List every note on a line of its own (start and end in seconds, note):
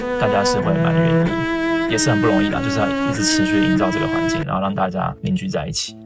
0.00 0.63 B3
0.63 1.26 E3
1.29 1.89 E4
1.89 2.52 D#4
2.53 3.16 C#4
3.16 3.78 D#4
3.78 4.42 E4